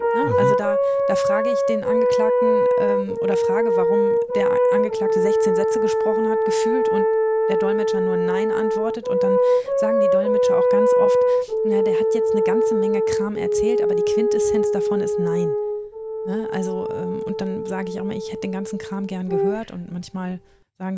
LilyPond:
\new Staff \with { instrumentName = "horn" } { \time 4/4 \tempo 4 = 98 ais'8 b'8 cis''2 b'4~ | b'4 ais'2 b'4 | a'1~ | a'2~ a'8. b'4 cis''16~ |
cis''8. b'2 a'4~ a'16~ | a'4.~ a'16 gis'2~ gis'16~ | gis'2 a'2~ | a'2.~ a'8 g'8 | }